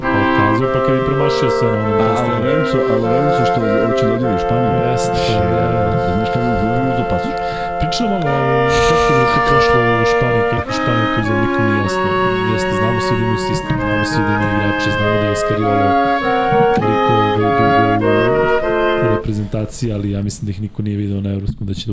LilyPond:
<<
  \new Staff \with { instrumentName = "flute" } { \time 4/4 \tempo 4 = 100 c''4 e''2.~ | e''4 f''4 e''4 f''4~ | f''1~ | f''1~ |
f''4.~ f''16 gis''2 ais''16~ | ais''2. gis''4~ | gis''4 dis''4 f''4 fis''4 | gis''4 f''4 dis''2 | }
  \new Staff \with { instrumentName = "oboe" } { \time 4/4 g'4 c''2.~ | c''1~ | c''1~ | c''4.~ c''16 d''2~ d''16~ |
d''4.~ d''16 dis''4 cis''4~ cis''16~ | cis''2. c''8 ais'8 | c''2 cis''2 | dis''4 cis''4 c''8 ais'8 c''4 | }
  \new Staff \with { instrumentName = "clarinet" } { \time 4/4 e'4 g'2 a'4 | ais'8 g'8 a'4 ais'8 g'8 a'4~ | a'1~ | a'4.~ a'16 ais'2~ ais'16~ |
ais'4.~ ais'16 dis'4 f'4 fis'16~ | fis'2~ fis'8. dis'4~ dis'16~ | dis'4 gis'2 ais'4 | gis'2 fis'4 f'4 | }
  \new Staff \with { instrumentName = "bassoon" } { \time 4/4 c4 c'4 ais4 a4 | c'4 f4 c'4 f4~ | f1~ | f4.~ f16 ais2~ ais16~ |
ais4.~ ais16 c'4 cis'4 fis16~ | fis2~ fis8. gis4~ gis16~ | gis2 cis'4 c'8 ais8 | c'4 cis'4 ais4 a4 | }
>>